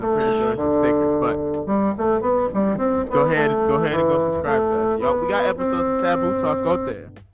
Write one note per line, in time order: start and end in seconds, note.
0.00 0.56 A3
0.56 1.66 D3
1.66 1.94 G3
1.97 2.20 A3
2.20 2.48 B3
2.54 2.77 G3
2.77 3.05 C4
3.10 3.34 B3
3.34 3.90 A3
3.91 4.44 E3
4.44 4.99 A3
4.99 5.54 B3
5.57 6.94 C4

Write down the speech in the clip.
I'm pretty sure it's a sticker, but go ahead, go ahead and go subscribe to us. Y'all, we got episodes of Taboo Talk out there.